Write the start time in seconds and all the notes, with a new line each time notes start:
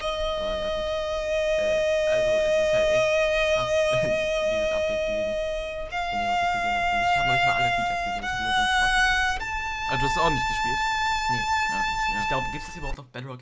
0.00 D#5
5.91 F5
8.21 F#5
9.39 A5